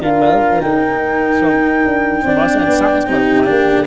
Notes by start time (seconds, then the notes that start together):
0.00 D4 F4 A#4 F5
0.60 D#4 G5
1.85 D4
2.22 C4 D4 D5
2.66 B3
3.06 C4 D#4 G4
3.44 A#3 D4